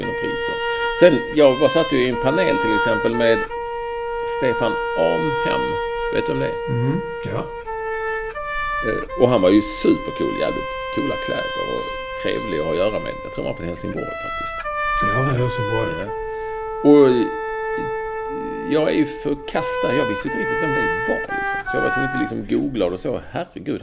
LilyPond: \new Staff \with { instrumentName = "oboe" } { \time 4/4 \tempo 4 = 86 ais'2 c''4 ais'4~ | ais'8 a'8 ais'2.~ | ais'2. a'4 | d''4 c''2.~ |
c''1 | e''4 d''4 b'4 a'4~ | a'1 | b'4 a'4. g'8 fis'4 | }